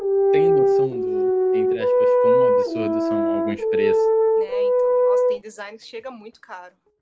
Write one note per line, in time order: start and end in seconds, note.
0.00 0.90 G4
0.90 1.79 F#4
1.79 2.66 B4
2.66 3.56 E4
3.58 4.48 A4
4.48 5.38 B4